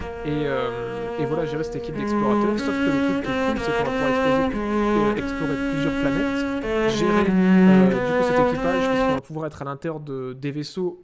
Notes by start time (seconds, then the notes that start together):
0.00 A#3
1.94 G#3
2.58 C#4
3.25 C4
3.57 A#3
3.86 C4
4.52 G#3
5.17 C#4
6.62 A3
6.93 G#3
7.26 F#3
7.92 B3
8.55 C4